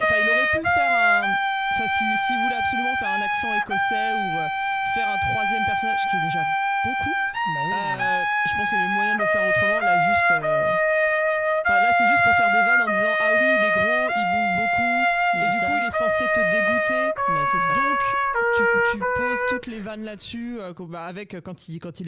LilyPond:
\new Staff \with { instrumentName = "trumpet" } { \time 4/4 \tempo 4 = 98 dis''4 f''4 g''2~ | g''4 gis''4 g''2~ | g''1 | ais''4 gis''2 dis''4 |
f''4 dis''2 f''4~ | f''4 dis''2 f''4~ | f''2 dis''2 | cis''2 ais'4 b'4 | }